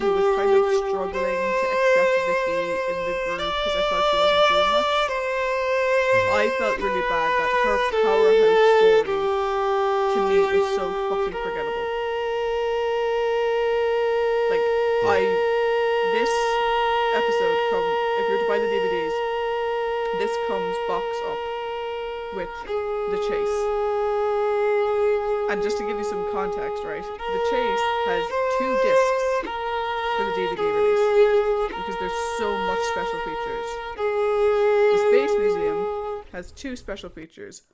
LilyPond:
\new Staff \with { instrumentName = "violin" } { \time 4/4 \tempo 4 = 53 g'4 c''2 d''4~ | d''8 c''4. b'4 a'4 | g'2 ais'2~ | ais'1~ |
ais'1 | gis'1 | ais'4 c''4 ais'4 gis'4 | ais'2 gis'2 | }